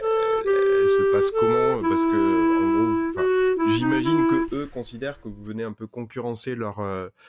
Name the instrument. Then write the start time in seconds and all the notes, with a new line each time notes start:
clarinet
0.00 A4
0.44 G4
1.31 A4
1.81 E4
3.14 F#4
3.56 E4
3.79 D#4
4.02 E4